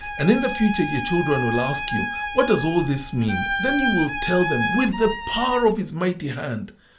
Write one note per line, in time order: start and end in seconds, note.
0.00 3.27 G#5
3.27 4.08 G5
4.08 4.90 G#5
4.92 5.72 A#5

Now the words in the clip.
And in the future, your children will ask you, What does all this mean? Then you will tell them, With the power of his mighty hand,